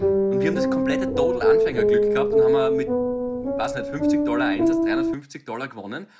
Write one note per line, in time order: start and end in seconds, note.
0.00 0.54 G3
0.54 1.11 C4
1.14 1.41 B3
1.41 1.70 A3
1.75 2.31 G#3
2.31 2.87 A3
2.87 3.44 B3
3.44 3.99 C#4
3.99 4.56 D4
4.58 5.14 E4